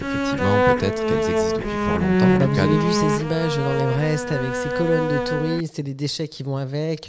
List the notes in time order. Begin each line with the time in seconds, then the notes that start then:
0.01 C#4
0.38 B3
0.79 A3
1.63 G#3
2.00 F#3
2.43 G#3
3.20 A#3
3.99 B3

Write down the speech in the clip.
Effectivement, peut-être qu'elles existent depuis fort longtemps. En Bah, tout vous cas, avez vu ces images dans l'Everest avec ces colonnes de touristes et les déchets qui vont avec.